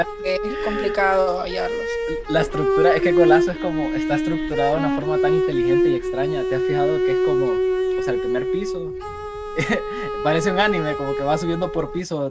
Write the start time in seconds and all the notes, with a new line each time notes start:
0.02 G#4
1.49 A#4
2.25 G#4
2.51 G4
2.99 F4
3.54 D#4
4.52 A#4
4.74 C#4
5.01 F#4
5.51 F4
6.00 F#4
9.00 G#4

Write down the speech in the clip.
porque es complicado hallarlos. La estructura, es que Golazo es como, está estructurado de una forma tan inteligente y extraña. ¿Te has fijado que es como, o sea, el primer piso? parece un anime, como que va subiendo por piso